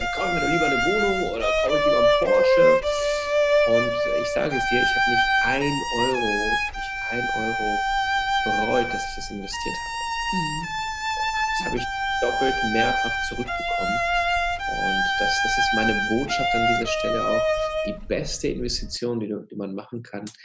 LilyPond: \new Staff \with { instrumentName = "violin" } { \time 4/4 \tempo 4 = 107 f''2~ f''8 dis''8 d''4 | c''4 d''2. | g''2 ais''4 gis''4 | g''1~ |
g''4 ais''2 a''4~ | a''4 g''2. | f''2 g''2~ | g''4 f''4 dis''2 | }